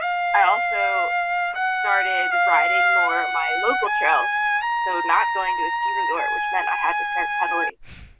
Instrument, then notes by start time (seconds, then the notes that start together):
trumpet
0.00 F5
1.55 F#5
2.31 F5
3.08 F#5
3.86 G#5
4.62 A#5
6.16 G#5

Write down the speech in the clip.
I also started riding more my local trails, so not going to a ski resort, which meant I had to start pedaling.